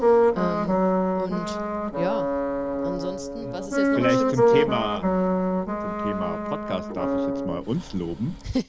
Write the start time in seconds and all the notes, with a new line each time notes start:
0.00 A#3
0.35 G#3
0.66 F#3
1.29 G#3
1.91 C#3
3.70 C#4
4.00 C4
4.36 A#3
4.66 G#3
5.01 F#3
5.65 G#3
6.95 C#3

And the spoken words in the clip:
Ähm, und ja, Ansonsten, was ist jetzt noch Vielleicht zum Thema, zum Thema Podcast darf ich jetzt mal uns loben.